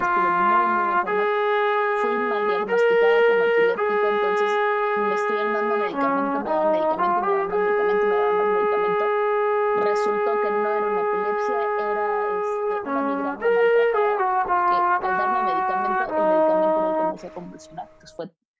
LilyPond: \new Staff \with { instrumentName = "trombone" } { \time 4/4 \tempo 4 = 112 f'2 gis'2~ | gis'4 ais'2 gis'4~ | gis'2. cis'4 | dis'4 f'8 g'8 gis'2~ |
gis'1~ | gis'1 | cis'4 ais'4 gis'8 fis'8 f'4 | fis'2 dis'2 | }